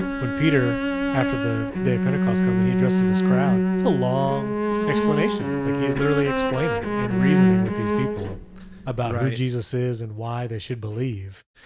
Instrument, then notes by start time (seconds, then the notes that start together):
cello
0.00 C#4
1.74 F#3
4.27 G#3
5.40 C#3
5.99 C#4
6.25 C4
6.54 A#3
6.84 G#3
7.09 F#3
7.67 G#3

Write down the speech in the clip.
when Peter, after the day of Pentecost comes and he addresses this crowd. It's a long explanation. Mhm. Like he's literally explaining and reasoning with these people about who Jesus is and why they should believe.